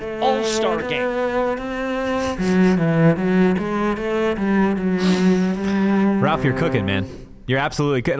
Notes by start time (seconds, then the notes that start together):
0.00 A3
0.81 B3
1.58 C4
2.38 F#3
2.77 E3
3.16 F#3
3.58 G#3
3.97 A3
4.36 G3
4.76 F#3
5.55 G3
6.29 C3